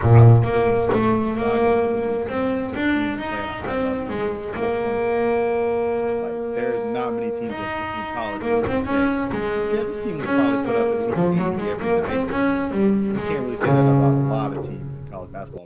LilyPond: \new Staff \with { instrumentName = "double bass" } { \time 4/4 \tempo 4 = 132 ais,4 ais4 a4 ais4~ | ais4 c'4 d'4 dis'4 | c'4 gis4 ais2~ | ais1~ |
ais8 dis'2 ais8 c'8 cis'8~ | cis'8 gis2 cis'4 ais8~ | ais8 f8 fis8 gis8 ais8 c'8 cis'4 | g4 gis4 cis2 | }